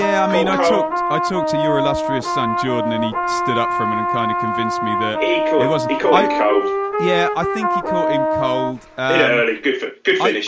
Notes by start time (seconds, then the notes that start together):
0.00 D#4
0.46 C#4
0.68 D#4
0.90 F4
1.33 D#4
2.23 F4
2.67 D#4
3.14 F4
5.12 D#4
6.03 D4
6.47 G4
6.92 G#4
7.41 G4
7.61 F4
7.85 D#4